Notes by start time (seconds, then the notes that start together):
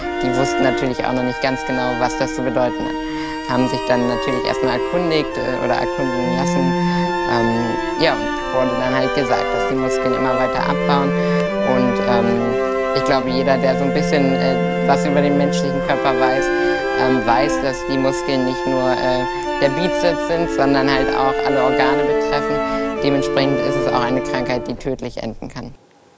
0.00 D4 F4 A#4 F5
0.92 D#4 G5
2.68 A#5
3.55 G4 D#5
3.99 C#5
4.43 E4 C5
5.31 F4 A5
6.23 F3
7.07 F4
7.53 E4
7.95 D4 D5
8.41 C4
8.83 B3 G4 G5
9.27 F5
9.73 C4 C5 E5
10.57 F3 A4 D5
11.48 G3 G4 B4
12.37 C4 C5 E5
13.26 F3 A4 F5
15.89 E4 G4 G5
16.34 D4 F4
16.80 E4 G4
17.22 C4 E4
17.65 F4 A5
19.44 D4 D5
20.30 C#4 E4 A4
20.75 G5
21.20 D4 F5
22.08 A3 E5
22.52 C#4
22.95 D3 F4 D5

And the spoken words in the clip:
die wussten natürlich auch noch nicht ganz genau, was das zu bedeuten hat. Haben sich dann natürlich erstmal erkundigt äh, oder erkunden lassen. Ähm, ja, und wurde dann halt gesagt, dass die Muskeln immer weiter abbauen. Und ähm, ich glaube, jeder, der so ein bisschen äh, was über den menschlichen Körper weiß, ähm, weiß, dass die Muskeln nicht nur äh, der Bizeps sind, sondern halt auch alle Organe betreffen. Dementsprechend ist es auch eine Krankheit, die tödlich enden kann.